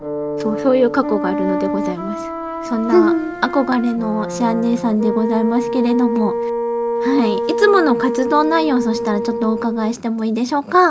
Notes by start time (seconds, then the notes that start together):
0.00 D3
1.00 D4
1.95 E4
2.98 F4
3.96 F3
4.97 A#3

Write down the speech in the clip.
そうそういう過去があるのでございます。そんな憧れのシアン姉さんでございますけれども、はい。いつもの活動内容、そしたらちょっとお伺いしてもいいでしょうか？